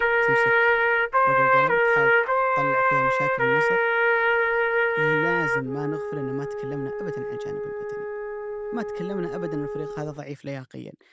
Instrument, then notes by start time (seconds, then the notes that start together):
trumpet
0.00 A#4
1.13 C5
1.68 A#4
2.27 C5
3.39 A#4
5.64 G#4